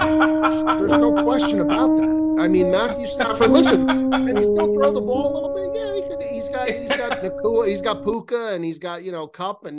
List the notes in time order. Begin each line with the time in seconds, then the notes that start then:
0.00 D#4
0.87 D4
1.72 D#4
2.56 C#4
3.45 C4
4.30 G#3
5.14 C#4